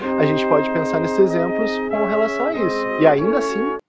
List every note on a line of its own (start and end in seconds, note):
0.00 1.90 C4
0.00 1.91 D#4
0.00 0.63 G4
0.00 1.27 C5
0.65 2.86 G#4
1.28 1.90 D#5
1.90 2.53 C#4
1.90 2.54 C#4
1.90 2.53 E5
2.53 3.16 G#3
2.53 3.17 C4
2.53 3.16 D#5
2.86 3.18 F#4
3.17 3.79 A3
3.17 3.79 C#4
3.17 3.47 E4
3.17 3.79 C#5
3.47 3.79 F#4